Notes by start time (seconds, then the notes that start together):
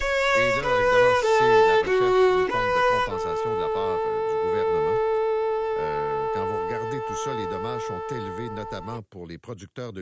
0.00 C#5
0.62 B4
1.22 A4
1.86 F#4
2.50 B4
3.09 A4